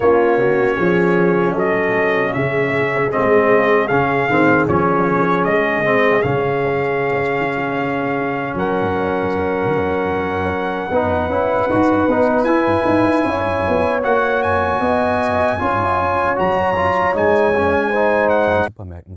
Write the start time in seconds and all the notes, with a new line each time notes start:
0.00 A#3 C#4 F4 C#5
0.38 F#4
0.75 F3 G#4
1.53 F#3 A4 D#5
2.33 C#3 G#4 E5
3.11 G#3 C4 D#5
3.87 C#3 C#4 F5
4.29 D#3 C4
4.67 F3 C#4 C#5
5.44 G#3 D#5
5.83 C4
6.22 C#3 C#4 F5
8.54 F#3 A#4 F#5
10.90 B3 D#4 B4
11.28 C#4 E4
11.69 D#4 F#4
12.07 B3 D#4
12.44 E4 G#5
12.84 D#4
13.24 C#4 C#5
13.68 B3
14.02 A#3 F#4 F#5
14.42 G#5
14.80 B3 D#5
15.58 C#4 F4 C#5
16.35 F#3 F#4 A#5
16.75 F4
17.13 G#3 D#4 G#5
17.56 C#4
17.89 D#4 C5
18.29 F#5